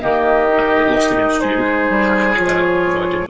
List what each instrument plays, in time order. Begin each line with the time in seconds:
0.00 bassoon D#3, clarinet A#3, oboe G4, flute D#5
0.47 clarinet D#4
1.40 bassoon G#3, oboe G#4, flute C5
1.89 bassoon G3
2.34 bassoon F3, clarinet F4, flute C#5